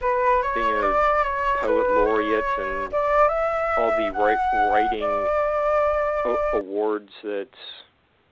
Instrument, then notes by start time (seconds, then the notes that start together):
flute
0.01 B4
0.42 C#5
0.82 D5
1.23 C#5
1.66 B4
2.05 C#5
2.92 D5
3.28 E5
4.12 F#5
5.00 D5